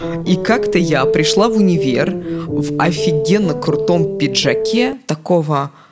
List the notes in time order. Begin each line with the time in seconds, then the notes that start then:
0.00 E3
0.25 F#3
0.49 G#3
0.73 E3
0.99 A3
1.73 G3
2.00 F3
2.22 E3
2.49 D3
2.95 A3
3.42 B3
3.68 A3
3.93 G3
4.42 A3